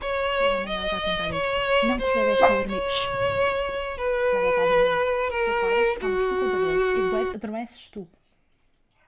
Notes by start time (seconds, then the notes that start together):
0.02 C#5
0.66 D#5
1.31 C#5
1.98 C5
2.68 C#5
3.97 B4
5.29 A#4
6.01 F#4